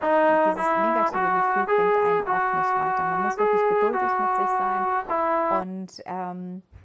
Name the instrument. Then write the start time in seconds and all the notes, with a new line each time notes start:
trombone
0.02 D#4
0.56 E4
1.13 F#4
1.67 G#4
2.26 F#4
3.37 G#4
3.93 F#4
5.09 E4